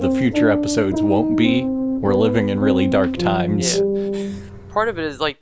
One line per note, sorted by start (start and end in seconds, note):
0.00 0.29 C4
0.33 0.90 D4
0.91 1.43 D#4
1.43 2.01 C4
2.05 2.60 B3
2.60 3.17 C4
3.17 3.72 F3
3.72 4.29 G3